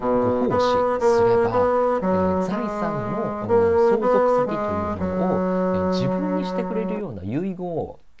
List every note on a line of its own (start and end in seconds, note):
0.00 0.49 B2
0.49 0.99 B3
1.00 1.50 A#3
1.50 2.00 B3
2.01 2.49 F#3
2.49 3.47 G#3
3.47 3.97 A#3
4.00 4.46 B3
4.46 4.96 G#3
5.00 7.00 F#3